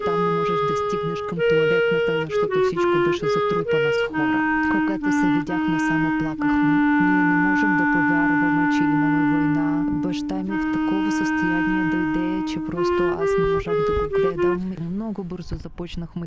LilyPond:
\new Staff \with { instrumentName = "clarinet" } { \time 4/4 \tempo 4 = 132 gis'2. ais'4~ | ais'4 gis'8 fis'8 f'4 gis'4 | ais'4 dis'2 d'4 | dis'2 d'2~ |
d'1~ | d'2. dis'4~ | dis'1 | f'4 g'4 gis'4 g'8 f'8 | }